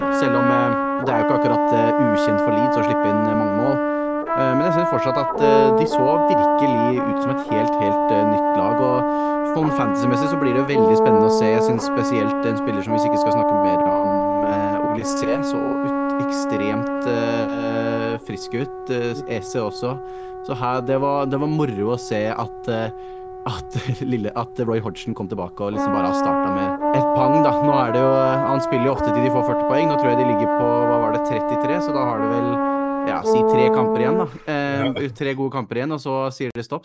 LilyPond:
\new Staff \with { instrumentName = "trombone" } { \time 4/4 \tempo 4 = 56 cis'4 d'2. | e'4 a8 d'4 cis'8 d'4~ | d'4 cis'4 a4 cis'4 | d'2 cis'2~ |
cis'4 fis'2.~ | fis'1 | cis'4 d'4 e'4 d'4~ | d'2 cis'4 a4 | }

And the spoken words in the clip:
Selv om eh, det er jo ikke akkurat eh, ukjent for Leeds å slippe inn eh, mange mål. Eh, men jeg syns fortsatt at de så virkelig ut som et helt, helt nytt lag. Og sånn fantasy-messig så blir det veldig spennende å se. Jeg syns spesielt en spiller som vi ikke skal snakke mer om, Olysée, så ut, ekstremt frisk ut. EC også. Så her, det var, det var moro å se at at, lille, at Roy Hodgson kom tilbake og liksom bare har starta med et pang, da. Nå er det jo Han spiller jo ofte til de får 40 poeng. Nå tror jeg de ligger på hva var det, 33, så da har det vel ja, si tre kamper igjen, da. Eh, Ja. Tre gode kamper igjen, og så sier det stopp.